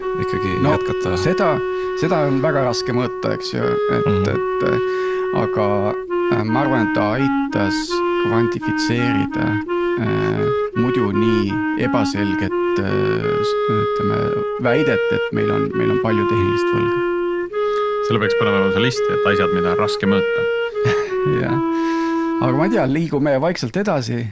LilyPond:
\new Staff \with { instrumentName = "clarinet" } { \time 4/4 \tempo 4 = 84 fis'1~ | fis'4 gis'4 fis'2~ | fis'8 f'8 dis'4 cis'8 dis'8 f'4 | dis'8 cis'8 dis'8 f'8 fis'8 gis'8 fis'8 f'8 |
dis'8 cis'8 dis'8 f'8 fis'8 gis'4.~ | gis'8 ais'4 gis'8 fis'8 f'4.~ | f'8 gis'4 ais'4 gis'4. | ais'4 gis'8 fis'8 e'2 | }